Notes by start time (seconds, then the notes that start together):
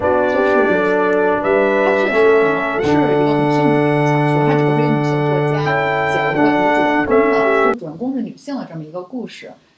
0.00 B3 D4 F#4 D5
0.35 G4
0.67 F#3 A4
1.41 G3 B4 E5
2.10 A3 C#4 A4
2.79 D3 F#5
2.86 D4
5.64 C#4 E4 G5
6.33 D4 F#5
7.05 A3 C#4 E5
7.42 G4